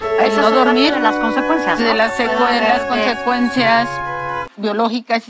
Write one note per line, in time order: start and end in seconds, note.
0.00 0.88 A3
0.00 0.89 A4
0.00 0.91 C#5
0.00 0.87 E5
0.87 1.77 D4
0.87 3.57 F#4
0.87 1.78 B4
0.87 1.32 F#5
1.34 1.78 G#5
1.78 2.24 C#4
1.78 4.02 C#5
1.78 2.68 A5
2.24 2.68 B3
2.68 3.56 C#4
2.68 4.47 G#5
3.56 4.46 C#3
3.56 4.47 F4
4.05 4.48 B4